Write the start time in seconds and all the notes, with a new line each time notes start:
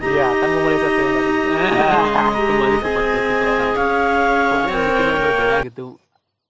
0.00 D#4 G4 D#5 A#5
1.88 G#3 G#4 C6
2.34 G4 A#5
2.81 C4 G#4 G#5
3.75 C#4 C#5 F5
4.68 C4 A#4 G5
5.17 A#3